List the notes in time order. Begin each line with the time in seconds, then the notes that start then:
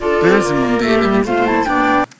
0.00 D4 F4 A4 D5
0.23 C4
0.42 A#3 A#4
0.81 A3 G4 E5
1.03 G3
1.24 A3 F4 C5 F5
1.46 E4 A5
1.65 B3 D4 D5 G5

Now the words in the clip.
Böse Mundäne, wenn Sie durchaus wollen.